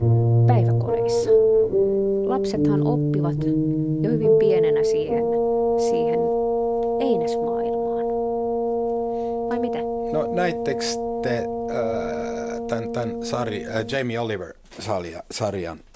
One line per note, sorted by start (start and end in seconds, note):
0.00 0.84 A#2
0.87 1.25 A#3
1.25 1.67 A3
1.71 2.54 G3
2.54 3.36 D3
3.36 4.21 D#3
4.21 5.06 A3
5.08 13.96 A#3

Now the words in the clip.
päiväkodeissa. Lapsethan oppivat jo hyvin pienenä siihen, siihen einesmaailmaan. Vai mitä? No näittekö te tämän, tämän sari, äh, Jamie Oliver-sarjan